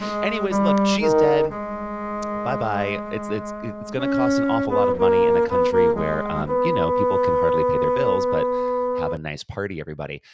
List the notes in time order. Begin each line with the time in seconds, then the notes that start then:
0.00 G#3
0.50 G3
0.99 D#3
1.49 G#3
3.96 C#4
4.69 B3
4.98 A#3
5.48 B3
5.71 A#3
5.94 G#3
6.46 B3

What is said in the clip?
Anyways, look, she's dead. Bye bye. It's it's it's going to cost an awful lot of money in a country where um you know people can hardly pay their bills, but have a nice party, everybody.